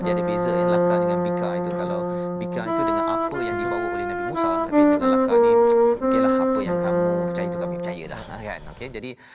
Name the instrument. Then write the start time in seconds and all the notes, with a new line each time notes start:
bassoon
0.00 F3
2.64 E4
3.32 F4
4.34 E4
4.71 D4
4.99 C4
5.28 A#3
6.00 C4
6.64 F3